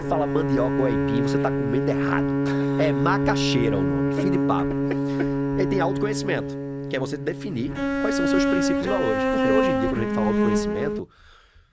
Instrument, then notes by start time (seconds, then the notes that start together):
cello
0.00 C#3
7.75 C#4
8.86 C4
9.94 G#3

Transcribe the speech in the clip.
fala mandioca ou aipim, você tá comendo errado. É macaxeira o nome. Fim de papo. E aí tem autoconhecimento, que é você definir quais são os seus princípios e valores. Porque Sim. hoje em dia, quando a gente fala autoconhecimento,